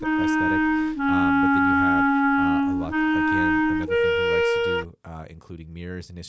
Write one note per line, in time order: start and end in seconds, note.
0.00 0.95 D#4
0.95 2.88 C#4
2.88 3.85 D#4
3.87 4.83 A#4